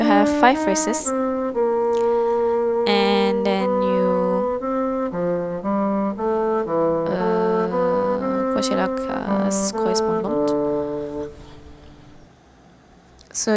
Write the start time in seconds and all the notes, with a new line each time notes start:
0.00 D4
0.52 D#4
1.03 C4
1.53 A#3
3.57 B3
4.60 C4
5.11 F3
5.62 G3
6.17 A3
6.65 E3
7.17 A3
7.69 B3
8.19 C4
9.26 G3
9.72 A3
10.25 D3